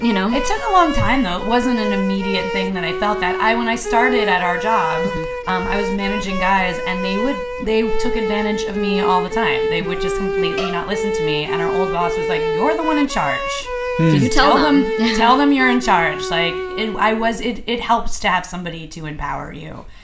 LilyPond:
\new Staff \with { instrumentName = "violin" } { \time 4/4 \tempo 4 = 110 ais'8 b'8 cis''4. b'4. | ais'4 fis'2 gis'4 | b'2 ais'4 b'8 cis''8 | b'2 a'2 |
gis'4 a'4 g'2 | a'4 g'4 a'4. b'8 | cis''4 b'4 a'2~ | a'8 g'8 fis'2. | }